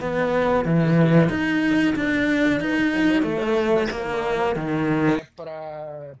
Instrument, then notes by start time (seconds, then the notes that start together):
cello
0.00 B3
0.65 E3
1.29 D#4
1.95 D4
2.60 D#4
3.22 A3
3.90 A#3
4.55 D#3